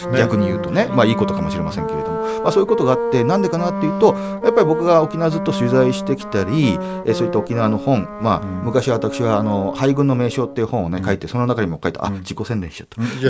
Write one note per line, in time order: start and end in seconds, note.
0.00 0.87 F3
0.87 1.75 G3
1.76 2.64 A3
2.66 3.55 A#3
3.55 4.40 G3
4.40 4.83 A#3
4.83 5.27 G#3
5.28 6.16 G3
6.18 6.60 G#3
6.60 7.04 F#3
7.07 7.47 F3
7.47 7.91 C#3
7.94 8.82 G#3
8.82 10.56 C#3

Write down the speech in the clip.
ね。逆に言うとね、まあいいことかもしれませんけれども、まあそういうことがあって、なんでかなっていうと、やっぱり僕が沖縄ずっと取材してきたり、えーそういった沖縄の本、まあ、昔私はあの、敗軍の名称っていう本をね、書いて、その中にも書いた、あ、自己宣伝しちゃった。